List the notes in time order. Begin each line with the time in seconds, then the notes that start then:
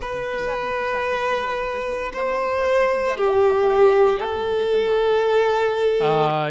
0.01 B4
2.13 C5
3.17 G4
4.19 A4